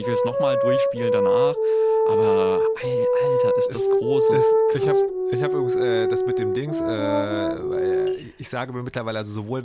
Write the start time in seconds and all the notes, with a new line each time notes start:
0.00 B4
0.30 C#5
0.95 B4
1.53 A4
2.80 B4
3.75 G4
4.01 A4
4.77 G4
5.08 F#4
6.66 E4
6.96 D4
7.26 E4
7.58 F#4